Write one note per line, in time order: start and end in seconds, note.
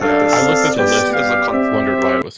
0.00 0.39 D4
0.00 0.74 A4
0.00 1.89 D5
0.00 0.75 F5
0.40 0.76 C4
0.75 1.50 B3
0.75 2.22 G4
0.75 1.12 G5
1.12 1.49 F5
1.51 2.22 C4
1.51 2.22 E5
1.89 2.22 C5